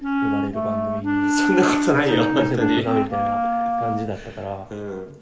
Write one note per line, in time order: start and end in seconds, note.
0.00 0.50 C#4
0.50 1.01 A3
1.01 2.03 D4
2.03 2.55 D#4
2.55 2.81 D4
2.82 3.07 C4
3.08 4.11 A#3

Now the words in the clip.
呼ばれる番組に。そんなことないよなぜ本当に。僕がみたいな感じだったからうん。